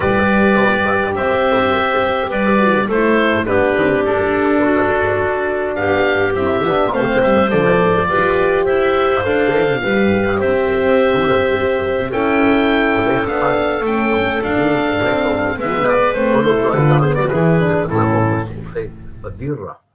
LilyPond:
<<
  \new Staff \with { instrumentName = "oboe" } { \time 4/4 \tempo 4 = 104 d''2 e''2 | d''4 c''4 b'4 a'4~ | a'2 f''4 e''4 | f''8 e''8 d''2 e''4 |
f''2 e''2~ | e''4 g''2 f''4 | g''4 f''2 e''8 d''8 | c''4 b'8 c''16 d''16 b'4 a'4 | }
  \new Staff \with { instrumentName = "clarinet" } { \time 4/4 b'2 c''2 | b'4 a'4 g'2 | fis'2 g'2 | c''2 b'4 c''4~ |
c''4 b'4 c''2~ | c''4 a'2.~ | a'2. b'4~ | b'8 a'4 gis'16 fis'16 gis'4 e'4 | }
  \new Staff \with { instrumentName = "horn" } { \time 4/4 g'1~ | g'8 fis'8 e'4 d'2~ | d'2. e'8 d'8 | c'4 a'4 g'2 |
a'4 g'2.~ | g'4 e'2 d'4 | cis'4 d'2 b4 | c'8 e'8 f'8 b8 e'8 d'8 cis'4 | }
  \new Staff \with { instrumentName = "double bass" } { \time 4/4 g2 c'2 | g4 a4 b8 c'8 d'4~ | d'2 b4 c'8 b8 | a8 g8 f4 f'4 e'4 |
d'4 g4 c'2~ | c'4 cis'2 b4 | a4 d'4 c'4 gis4 | a4 d4 e4 a,4 | }
>>